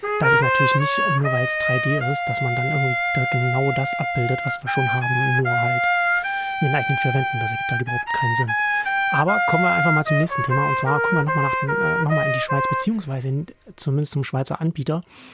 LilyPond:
\new Staff \with { instrumentName = "trumpet" } { \time 4/4 \tempo 4 = 149 gis'8 ais'8 c''4 cis''4 dis''4~ | dis''4 f''2.~ | f''2.~ f''8 g''8~ | g''8 gis''4 f''2 g''8~ |
g''2.~ g''8 gis''8 | ais''4 gis''4 g''4 f''4~ | f''4 dis''8 cis''8 c''4 ais'4 | c''4 ais'4 dis''4 c''4 | }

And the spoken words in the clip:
dass es natürlich nicht nur, weil es 3D ist, dass man dann irgendwie da genau das abbildet, was wir schon haben, nur halt in den eigenen vier Wänden. Das ergibt halt überhaupt keinen Sinn. Aber kommen wir einfach mal zum nächsten Thema und zwar gucken wir nochmal nach, äh, noch in die Schweiz, beziehungsweise in, zumindest zum Schweizer Anbieter,